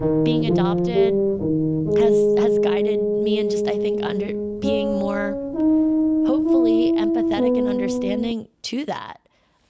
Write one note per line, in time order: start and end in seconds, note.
0.00 0.44 D#3
0.48 0.93 F3
0.93 1.39 G3
1.40 1.85 D#3
1.85 4.62 G#3
4.62 5.53 C#4
5.53 6.44 D#4
6.44 7.36 E4
7.36 8.29 B3